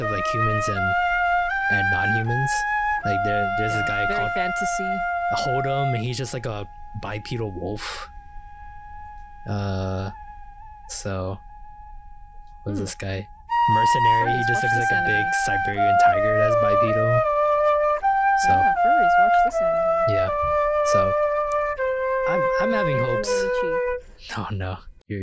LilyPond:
\new Staff \with { instrumentName = "flute" } { \time 4/4 \tempo 4 = 80 dis''4 f''4 g''4 gis''4 | f''1 | gis''1~ | gis''1~ |
gis''2 ais''4 g''4~ | g''4 f''8 dis''8 d''8 dis''8 d''4 | g''4 f''4 e''4 d''4~ | d''4 c''2 b'4 | }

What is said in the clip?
of like humans and and non-humans. Like there, there's Yeah, a guy called fantasy. Hold'em. and He's just like a bipedal wolf. Uh, so what's Hmm. this guy? Mercenary. he just looks like this a big Siberian tiger that's bipedal. So yeah, furries. Watch this anime. yeah. So I'm I'm having And hopes. Kemonomichi Oh no, you're